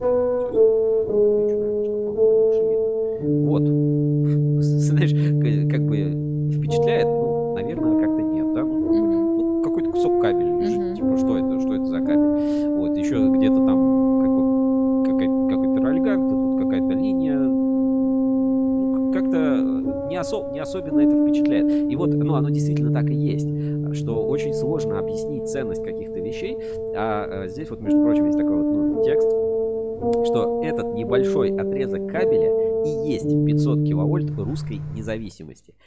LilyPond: \new Staff \with { instrumentName = "tuba" } { \time 4/4 \tempo 4 = 56 b8 a8 gis4 a4 d4~ | d2~ d16 ais4 dis'8.~ | dis'16 e'4 f'4 c'4 d'8.~ | d'16 c'2.~ c'8.~ |
c'2~ c'8 cis'4 d'8~ | d'8 d2 a4.~ | a2 d'4 a4 | ais4 g4 a4 d4 | }